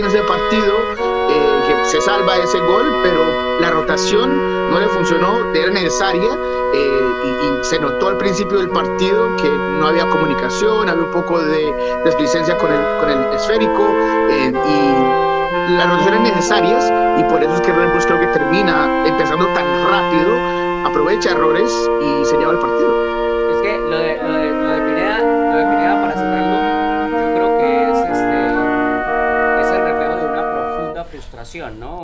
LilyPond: <<
  \new Staff \with { instrumentName = "flute" } { \time 4/4 \tempo 4 = 62 dis''4 fis''4 dis''2 | cis''2 dis''2~ | dis''4 cis''2. | dis''4 e''4 c''4 g''4 |
a''4 f''4 g''2 | a''2 d''2~ | d''4 dis''4 f''4 fis''4 | f''4. dis''2~ dis''8 | }
  \new Staff \with { instrumentName = "oboe" } { \time 4/4 b'4 cis''4. b'4. | ais'2 b'2~ | b'4 ais'2. | b'2 a'4 c''4~ |
c''2 d''4 c''4~ | c''2 ais'2~ | ais'4. a'8 ais'2~ | ais'4 gis'8 fis'2~ fis'8 | }
  \new Staff \with { instrumentName = "clarinet" } { \time 4/4 gis'4 fis'2.~ | fis'1~ | fis'1~ | fis'4 gis'4 e'4 g'4 |
f'2. e'4 | f'1~ | f'4 dis'4 d'4 dis'4~ | dis'8 c'8 d'4 ais2 | }
  \new Staff \with { instrumentName = "bassoon" } { \time 4/4 gis4 ais4 b4 b,4 | fis2 b2 | b,4 fis2. | b4 gis4 a4 e4 |
f8 g8 a4 ais4 c'4 | f2 ais2~ | ais4 c'4 ais8 gis8 fis8 gis8 | ais4 ais,4 dis2 | }
>>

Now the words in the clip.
en ese partido, eh, que se salva ese gol, pero la rotación no le funcionó, era necesaria eh, y, se notó al principio del partido que no había comunicación, había un poco de desplicencia con el, con el esférico eh, y las rotaciones necesarias y por eso es que Red Bulls creo que termina empezando tan rápido, aprovecha errores y se lleva el partido. Es que lo de, lo de, lo de Pineda, lo de Pineda, para cerrarlo, yo creo que es este, es el reflejo de una profunda frustración, ¿no?